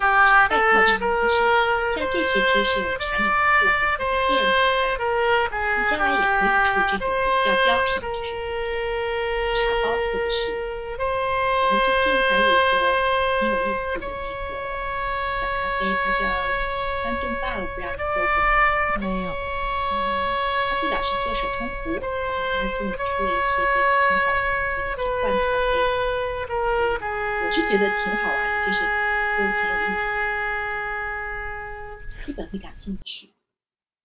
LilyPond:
\new Staff \with { instrumentName = "oboe" } { \time 4/4 \tempo 4 = 60 g'8 a'8 ais'4 c''4 d''4 | c''4 ais'8 gis'8 g'4 c''4 | ais'2. c''4~ | c''2 cis''2~ |
cis''2 d''4 cis''4~ | cis''2 c''4 cis''4~ | cis''4 b'4. ais'8 gis'4~ | gis'1 | }